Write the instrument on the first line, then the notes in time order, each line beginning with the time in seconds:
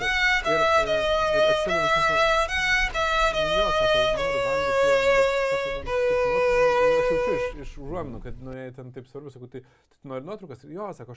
violin
0.00 F#5
0.44 E5
0.85 D#5
1.67 E5
2.47 F#5
2.94 E5
3.33 D#5
4.16 C#5
5.86 B4